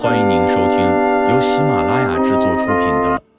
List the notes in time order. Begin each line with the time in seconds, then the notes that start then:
0.00 B3 D4 G4 F5
2.14 C4 D#4 D#5
2.66 F4 A4